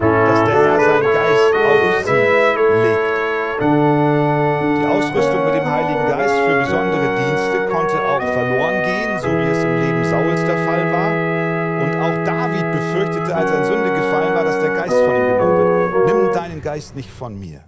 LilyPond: <<
  \new Staff \with { instrumentName = "trumpet" } { \time 4/4 \tempo 4 = 117 a'4. b'8 cis''4 dis''4 | e''4 cis''2 fis''4~ | fis''1 | f''4 fis''2 cis''4 |
dis''2 e''2~ | e''1~ | e''2 fis''2~ | fis''4 dis''4 cis''2 | }
  \new Staff \with { instrumentName = "horn" } { \time 4/4 e'4 fis'8 gis'8 a'2 | b'4 a'2.~ | a'2 cis''4 b'8 ais'8 | gis'4 ais'2. |
b'1~ | b'1~ | b'2 ais'2~ | ais'4 fis'4 gis'4 fis'4 | }
  \new Staff \with { instrumentName = "trombone" } { \time 4/4 cis'4 d'4 e'4 fis'4 | e'2. d'4~ | d'2 cis'4 d'4 | cis'2. fis'4~ |
fis'2 gis'2~ | gis'1~ | gis'2 cis'2~ | cis'4 b2 ais4 | }
  \new Staff \with { instrumentName = "tuba" } { \time 4/4 a,4 a2 gis8 fis8 | gis4 a2 d4~ | d4 d'4 ais4 b4 | cis'4 fis2. |
b2 e2~ | e1~ | e2 fis2~ | fis4 b4 f4 fis4 | }
>>